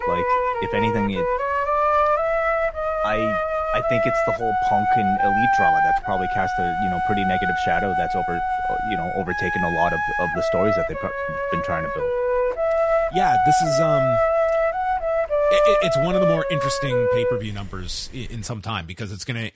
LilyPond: \new Staff \with { instrumentName = "flute" } { \time 4/4 \tempo 4 = 110 b'4 ais'4 b'8 cis''8 d''4 | e''4 dis''2 e''4 | fis''4. g''4. fis''4~ | fis''1~ |
fis''4 gis''2 e''4 | cis''2 b'4 e''4 | fis''4 e''2 fis''8 e''8 | d''4 e''8 d''8 cis''4 b'4 | }